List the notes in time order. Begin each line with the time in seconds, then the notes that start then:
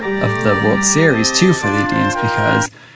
0.00 G3 G4 D5 A#5
0.27 A3
0.58 G3
1.08 C4 D#5 A5
1.60 D4 F4 D5
1.90 C5
2.13 D#4 A#4 G5
2.44 D4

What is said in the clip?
of the World Series too for the Indians because